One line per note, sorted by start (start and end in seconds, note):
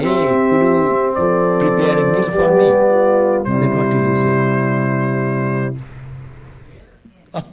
0.00 1.16 C4
0.00 2.32 C4
0.00 1.15 G4
0.00 1.14 E5
1.14 2.32 F3
1.14 2.30 A4
1.14 3.44 D5
2.30 3.46 G3
2.30 3.44 B3
2.30 2.88 G4
2.90 3.47 F4
3.44 5.76 C3
3.44 5.75 G3
3.44 5.80 E4
3.44 5.75 C5